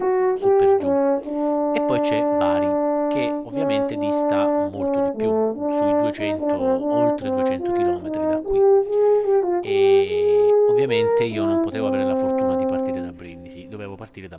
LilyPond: \new Staff \with { instrumentName = "horn" } { \time 4/4 \tempo 4 = 146 fis'4 g'4 cis'4 d'4~ | d'1~ | d'8 cis'4 d'2 cis'8~ | cis'8 a4 d'4. dis'8 d'8 |
c'8 d'4 c'4 f'4 dis'8~ | dis'8 g'4 gis'4 g'8 f'8 g'8~ | g'8 gis'2 ais'4 e'8~ | e'8 c'2.~ c'8 | }